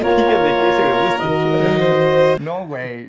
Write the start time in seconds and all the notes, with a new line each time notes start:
0.00 A#3 F4 A#4 C#5
1.18 D#3 F#4 D#5
1.79 C5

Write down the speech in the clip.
Fíjate que ese me gusta un chingo. No, güey.